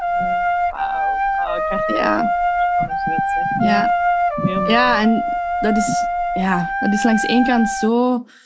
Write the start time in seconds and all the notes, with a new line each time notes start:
0.00 F5
0.77 G5
1.46 D#5
2.15 F5
2.88 G5
3.59 F5
4.30 D5
5.02 F5
6.48 G5